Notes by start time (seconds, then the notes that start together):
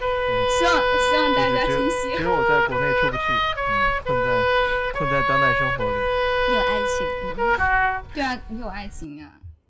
0.00 B4
2.24 A#4
2.71 B4
3.12 D#5
3.56 C#5
4.05 B4
4.94 C#5
5.79 B4
7.37 A#4
7.58 F#4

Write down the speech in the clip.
对，希望希望大家珍惜。只有我在国内出不去，嗯，困在困在当代生活里。你有爱情，嗯，对啊，你有爱情啊，